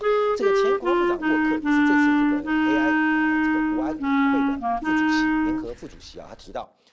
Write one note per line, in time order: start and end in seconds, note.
0.00 0.38 G#4
0.38 0.80 G4
0.81 1.18 F4
1.18 1.59 D#4
1.62 2.43 D4
2.43 3.97 D#4
3.98 4.59 C#4
4.59 4.79 A#3
4.81 5.64 D#4